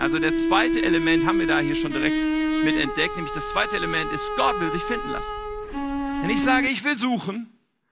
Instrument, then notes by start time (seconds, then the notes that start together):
viola
0.00 E4
1.90 D#4
2.83 G#4
5.72 C#4